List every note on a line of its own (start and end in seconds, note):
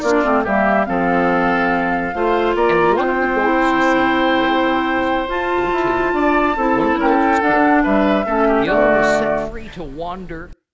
0.00 0.23 A#3
0.00 0.23 D4
0.00 0.43 F4
0.00 0.42 D5
0.23 0.45 A3
0.23 0.44 C4
0.43 0.87 G3
0.43 0.85 A#3
0.43 0.86 G4
0.43 0.85 E5
0.85 2.14 F3
0.85 2.12 C4
0.85 2.15 A4
0.85 2.54 F5
2.14 2.54 A3
2.14 3.41 F4
2.14 2.55 C5
2.54 2.97 A#3
2.54 2.95 D5
2.54 2.97 A#5
2.95 5.28 C4
2.95 6.12 C5
2.95 5.29 G5
3.41 5.28 E4
5.28 5.70 F4
5.28 6.55 F4
5.28 6.98 A5
5.72 6.13 E4
6.13 6.55 D4
6.13 6.56 D5
6.56 6.96 C4
6.56 7.40 E4
6.56 6.99 A4
6.96 7.38 C#4
6.96 7.08 A#4
6.96 7.41 G5
7.08 7.82 A4
7.40 8.25 D4
7.40 7.84 D4
7.40 7.83 F#5
7.83 8.25 G3
7.83 8.25 B4
7.83 8.65 E5
8.25 8.65 A3
8.25 8.68 C#4
8.25 8.47 A4
8.48 8.66 G4
8.65 9.49 D3
8.65 9.53 A3
8.65 9.50 F#4
8.65 9.50 D5